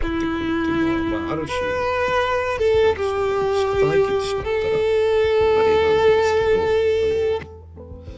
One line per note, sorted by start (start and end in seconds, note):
0.02 1.48 E4
1.48 2.58 B4
2.58 2.95 A4
2.96 4.44 G4
4.44 7.40 A4